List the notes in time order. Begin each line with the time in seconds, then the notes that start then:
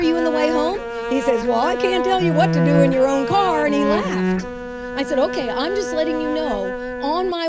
0.02 B3
0.75 A#3
1.45 B3
2.19 E3
2.94 A#3
3.66 G#3
4.03 F#3
4.40 B3